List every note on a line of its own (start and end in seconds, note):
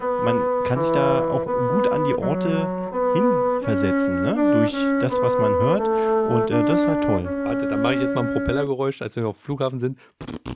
0.00 0.72 B3
0.74 1.45 E3
1.45 2.17 B3
2.20 2.91 F#3
2.91 3.61 B3
3.61 4.33 C#4
4.35 4.71 D4
4.71 5.07 C#4
5.08 5.77 B3
5.77 6.49 A3
6.49 7.21 D4
7.23 8.67 C#4